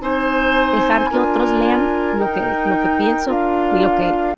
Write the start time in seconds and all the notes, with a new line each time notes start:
0.00 C4 D#4 C5 G#5
1.10 D4 F4 A#4
2.17 D#4 G5
3.25 D4 F4 F5